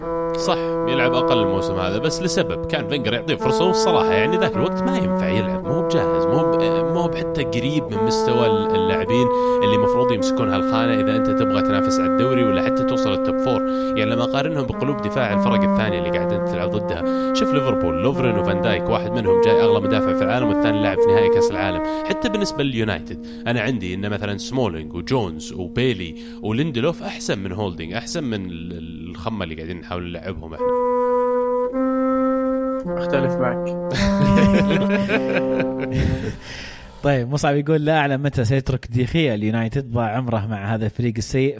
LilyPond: \new Staff \with { instrumentName = "bassoon" } { \time 4/4 \tempo 4 = 53 e2. a4 | fis4 e2 a4 | b4 c'2.~ | c'4 gis8 g8 f4 c'4 |
f4 ais8 c'8 d'8 ais8 dis'4 | ais1~ | ais2. b4 | c'4 f4 g4 c4 | }